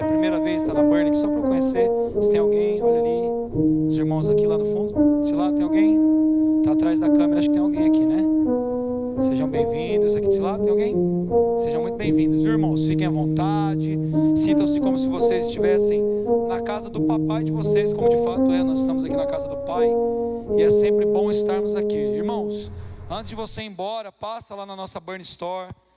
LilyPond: \new Staff \with { instrumentName = "tuba" } { \time 4/4 \tempo 4 = 85 dis'4 d'4 c'8 ais8 gis4 | ais4 dis4 gis4 d'4 | dis'2 d'4 dis'4 | b4 c'8 ais8 gis8 g8 gis8 f8 |
ais4 dis2. | dis'8 d'8 c'8 ais8 gis4 ais4 | dis4 gis8 ais8 c'4 cis'4 | ais4 gis2. | }